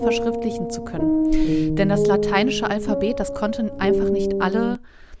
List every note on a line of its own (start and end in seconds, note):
0.00 0.95 A#3
0.97 1.45 D#4
1.45 1.91 D#3
1.91 2.86 G#3
2.86 3.81 C#4
3.82 4.75 G3